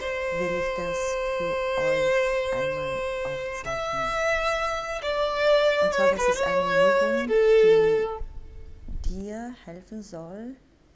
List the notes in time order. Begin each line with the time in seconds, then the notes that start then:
0.00 C5
3.64 E5
5.02 D5
5.92 C#5
6.17 B4
6.36 C#5
7.27 A4